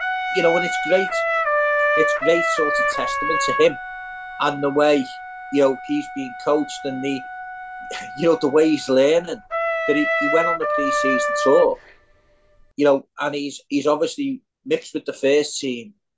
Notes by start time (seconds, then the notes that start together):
0.00 F#5
1.10 E5
1.44 D5
2.21 E5
2.56 D5
2.93 C#5
3.64 F#5
9.50 E5
10.60 D5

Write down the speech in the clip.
you know, and it's great, it's great sort of testament to him and the way you know he's being coached and the you know the way he's learning that he, he went on the pre-season tour you know and he's he's obviously mixed with the first team.